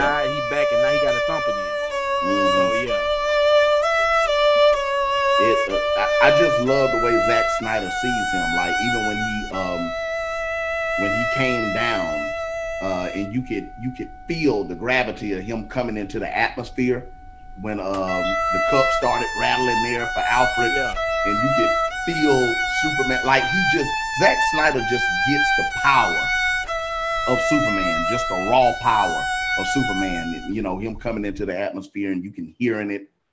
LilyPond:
\new Staff \with { instrumentName = "violin" } { \time 4/4 \tempo 4 = 63 d''2 cis''4 d''4 | e''8 d''8 cis''4 d''4 e''4 | fis''2 e''2~ | e''2 fis''2~ |
fis''2. e''4 | a''4 fis''4 e''4 fis''4~ | fis''8 g''8 a''4 g''4 fis''4 | e''2 fis''2 | }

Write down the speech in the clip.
died. He back, and now he got a thump again. Mm-hmm. So yeah. It, uh, I, I just love the way Zack Snyder sees him. Like even when he um when he came down, uh, and you could you could feel the gravity of him coming into the atmosphere when um, the cup started rattling there for Alfred. Yeah, and you could feel Superman like he just Zack Snyder just gets the power of Superman, just the raw power of Superman. You know him coming into the atmosphere, and you can hearing it,